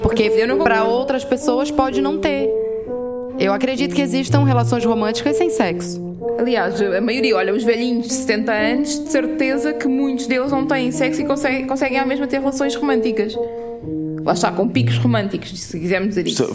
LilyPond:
\new Staff \with { instrumentName = "tuba" } { \time 4/4 \tempo 4 = 126 ais8 a8 g4 cis'4 d'4 | g4 a4 b4 c'4 | f4 ais,4 ais4 a4 | f4 ais2 a4 |
ais4 c'4 d'4 dis'4 | ais2 dis4 dis'8 d'8 | c'4 b4 c'8 ais8 a4 | ais4 dis4 f4 ais,4 | }